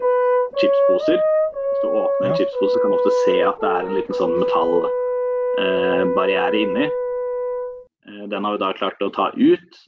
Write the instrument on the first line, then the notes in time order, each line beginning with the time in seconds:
horn
0.00 B4
0.53 C#5
0.99 D#5
1.52 C#5
2.52 B4
3.58 A4
3.80 A#4
4.08 B4